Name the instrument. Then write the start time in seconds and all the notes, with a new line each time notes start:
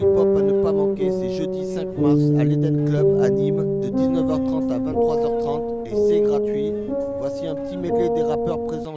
tuba
0.00 G3
0.97 F#3
1.97 D3
2.96 G3
3.92 C4
4.93 A#3
5.90 G#3
6.87 C#4
7.88 A#3